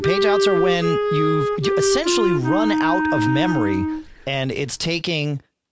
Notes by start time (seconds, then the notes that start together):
0.00 G4
0.78 G#4
1.61 G4
2.01 F4
2.41 D#4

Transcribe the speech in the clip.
Page outs are when you've you essentially run out of memory, and it's taking,